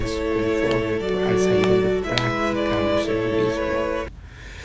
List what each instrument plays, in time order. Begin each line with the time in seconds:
0.00 cello A3, viola E4, violin A4 C#5
0.99 cello F#3, viola F#4, violin D5
2.03 cello G#3, viola E4, violin B4 E5
2.54 violin D5
3.04 cello A3, violin A4 C#5
3.55 violin B4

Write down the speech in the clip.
es conforme, es ahí donde practicamos el budismo.